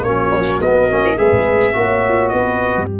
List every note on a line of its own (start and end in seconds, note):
0.00 0.57 A#3
0.00 0.62 C#4
0.00 1.17 F#4
0.00 0.60 C#5
0.60 0.88 B3
0.60 0.90 B3
0.60 1.18 D#5
0.90 1.16 A#3
0.90 1.17 C#4
1.16 1.73 G#3
1.16 1.73 G#4
1.16 1.74 B4
1.16 2.28 E5
1.73 2.32 A#3
1.73 2.86 F#4
1.73 2.32 C#5
2.28 2.87 B3
2.28 2.87 B4
2.28 2.85 D#5